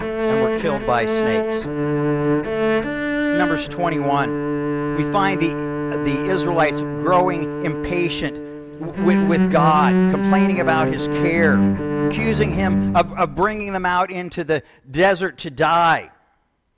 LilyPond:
\new Staff \with { instrumentName = "cello" } { \time 4/4 \tempo 4 = 148 a4. gis8 a2 | d2 a4 d'4~ | d'4 d2.~ | d1~ |
d1~ | d2 g4 fis8 e8 | fis4 g4 c4 d4 | g,4 d4 d,4 g,4 | }